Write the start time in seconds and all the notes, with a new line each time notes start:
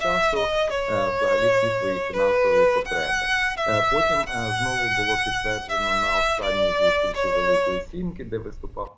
0.00 E5
0.35 D#5
0.70 C#5
2.13 B4
2.85 F#5
3.56 E5
4.26 F#5
5.69 E5
6.42 D5
7.14 C#5